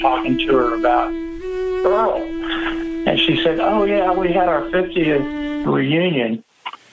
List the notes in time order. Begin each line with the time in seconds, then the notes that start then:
0.00 E4
1.40 F#4
2.15 E4
5.01 D4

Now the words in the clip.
talking to her about Earl. And she said, Oh, yeah, we had our 50th reunion,